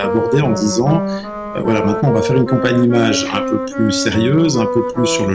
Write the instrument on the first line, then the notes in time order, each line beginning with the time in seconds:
bassoon
0.01 A#3
0.41 F#3
0.84 G3
1.22 G#3
1.62 A3
2.05 A#3
2.45 C4
2.88 C#4
3.31 C4
3.70 C#4
4.11 F#3
4.51 B3
4.94 E3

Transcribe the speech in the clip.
abordé en disant euh, voilà, maintenant, on va faire une campagne image un peu plus sérieuse, un peu plus sur le